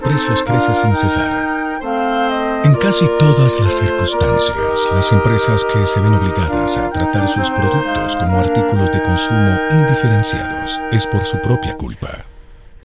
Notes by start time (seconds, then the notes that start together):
0.00 C4 D#4 A4 C5
0.45 D4 F4 A#4 F5
0.88 D#4 G5
1.79 A3 C4 C5 F5
2.29 D#5
2.70 A#3 F4 A#4 D5
3.62 A3 C5
4.08 A#3 A#4 D5
4.53 D#3 G4 D#5
6.01 D#4
6.46 D4 F4 F5
6.90 D#4 G5
7.16 D4
7.36 C4 C5
7.61 A#3
7.84 G#3 F5
8.27 A#3 D4 A#4
8.74 D#3 D#4 G5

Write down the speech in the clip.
precios crece sin cesar. En casi todas las circunstancias, las empresas que se ven obligadas a tratar sus productos como artículos de consumo indiferenciados es por su propia culpa.